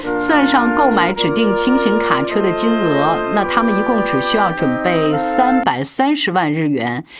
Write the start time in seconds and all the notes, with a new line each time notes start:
0.00 A#2 D4 F4 A#4
1.14 A#3 F4 A#4 D5
2.28 A3 C5 D#5
3.41 B3 G4 D5
4.53 C4 D#4 D#5
5.11 A4 F5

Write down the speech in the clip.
算上购买指定轻型卡车的金额，那他们一共只需要准备三百三十万日元，